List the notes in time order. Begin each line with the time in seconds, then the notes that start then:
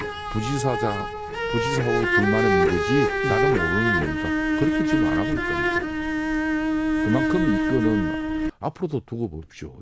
0.00 G#4
1.34 A#4
1.81 G#4
2.03 F4
2.23 G4
2.69 G#4
3.09 G4
3.57 F4
4.05 D#4
5.36 F4
5.81 D#4